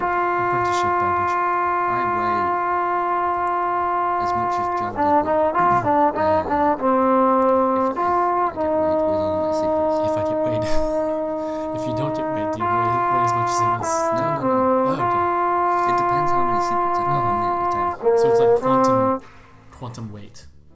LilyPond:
\new Staff \with { instrumentName = "trombone" } { \time 4/4 \tempo 4 = 100 f'1~ | f'1~ | f'16 d'8 dis'8 f'8 d'8 dis'8 d'8 c'8.~ | c'4~ c'16 f'4 dis'4.~ dis'16~ |
dis'1~ | dis'4 f'2 e'4 | c'4 f'2.~ | f'2 ais4 c'4 | }